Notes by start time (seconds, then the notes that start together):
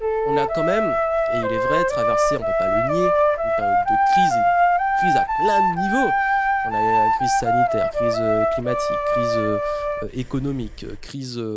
0.00 A4
0.48 E5
1.42 C5
1.89 D5
2.40 E5
2.88 D5
3.37 E5
3.60 F5
3.85 G5
4.30 F5
4.77 G5
5.27 A5
5.75 G5
6.70 A5
7.18 G5
7.44 F5
7.67 E5
7.93 D5
8.13 E5
8.64 D5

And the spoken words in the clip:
on a quand même, et il est vrai, traversé, on peut pas le nier, une période de crise et crise à plein de niveaux. On a la crise sanitaire, crise euh, climatique, crise euh, euh, économique, crise